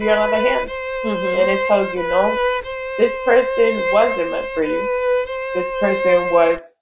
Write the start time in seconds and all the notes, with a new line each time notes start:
0.00 B4
0.66 C5
1.96 B4
2.63 C5
4.62 B4
5.26 C5